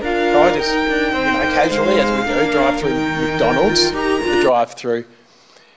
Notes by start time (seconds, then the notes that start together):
0.00 D4 F4 A#4 F5
0.58 D#4 G5
0.89 D4
1.12 C4 C5
1.43 A#3
1.69 G#3 F5
2.25 A#3 D4 A#4
2.81 D#3 D#4 G5
3.67 F4
3.92 D#4 G4 A#5
4.21 D4 F4